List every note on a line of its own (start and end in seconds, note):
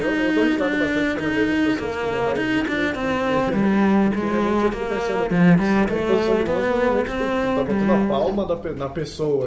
0.00 0.59 D#4
0.59 1.18 D4
1.19 1.78 D#4
1.78 2.36 A#3
2.36 2.65 D#4
2.67 2.94 D4
2.94 3.52 C4
3.52 4.11 G3
4.14 4.72 G#3
4.72 5.30 A#3
5.30 5.58 F3
5.58 5.88 G3
5.88 6.46 A3
6.46 7.05 B3
7.07 7.66 C4
7.67 8.26 G3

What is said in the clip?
Eu, eu dou risada bastante quando eu vejo as pessoas como High Hitler, porque, porque realmente eu fico pensando, a imposição de mãos normalmente tu, tu tá botando a palma da, na pessoa.